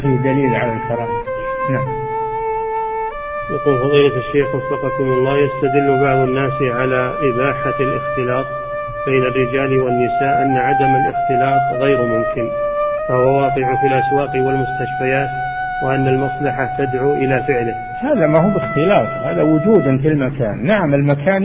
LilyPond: \new Staff \with { instrumentName = "flute" } { \time 4/4 \tempo 4 = 96 a'4. ais'8 c''4 a'4~ | a'4 d''2 c''4~ | c''4 f''4 d''2~ | d''2.~ d''8. f''16~ |
f''8. g''4 f''4 dis''4 d''16~ | d''8. dis''8 f''8 g''4 fis''4~ fis''16~ | fis''1~ | fis''4 e''2. | }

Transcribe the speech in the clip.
فيه دليل على الكراهة. نعم. يقول فضيلة الشيخ وفقكم الله يستدل بعض الناس على إباحة الاختلاط بين الرجال والنساء أن عدم الاختلاط غير ممكن. فهو واقع في الأسواق والمستشفيات وأن المصلحة تدعو إلى فعله. هذا ما هو باختلاط هذا وجودا في المكان. نعم المكان